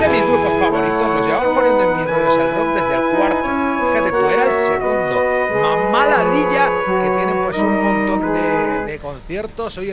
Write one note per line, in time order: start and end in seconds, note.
0.00 0.69 E3
0.00 1.36 E4
0.00 0.71 G#4
0.00 0.69 G#5
0.69 1.37 A3
0.69 1.38 C#5
0.69 2.06 F#5
1.38 2.06 B3
1.38 2.08 D#4
1.38 3.42 B4
2.06 2.75 E3
2.06 4.12 E4
2.06 4.11 G#5
2.75 3.09 E4
3.11 3.44 D#4
3.42 3.78 C#4
3.42 4.78 C#5
3.78 4.10 B3
4.10 4.78 A#3
4.10 5.48 F#4
4.10 4.46 F#5
4.46 4.80 E5
4.80 5.48 B3
4.80 7.51 B4
4.80 6.14 D#5
5.48 6.15 G#3
5.48 6.84 G#4
6.14 6.83 F3
6.14 7.51 C#5
6.84 7.53 F#3
6.84 7.52 F#4
7.51 8.21 G3
7.51 8.88 D#4
7.51 8.19 A#4
7.51 8.19 D#5
8.21 8.89 G#3
8.21 8.91 G#4
8.21 8.90 B4